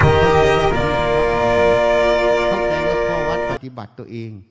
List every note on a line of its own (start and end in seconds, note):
0.00 0.70 D#3
0.00 0.72 G4
0.00 3.55 A#4
0.00 0.72 D#5
0.70 3.56 A#3
0.70 3.57 F4
0.70 3.57 D5